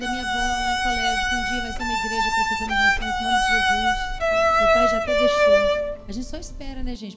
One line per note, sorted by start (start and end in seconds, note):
0.00 1.78 F#5
1.79 2.68 A5
2.69 2.98 G5
3.01 4.19 F#5
4.19 5.07 E5
5.07 5.96 D5